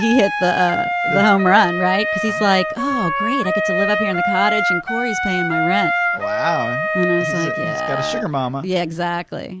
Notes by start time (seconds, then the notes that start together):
0.00 G#5
0.69 F5
1.38 D#5
2.76 C#5
3.44 D#5
4.13 F5
4.86 F#5
5.50 F5
6.20 D#5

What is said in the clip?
he hit the uh, the home run right? Because he's like oh great. I get to live up here in the cottage and cory's paying my rent. Wow. and i was He's like a- yeah he's got a sugar mama. yeah exactly.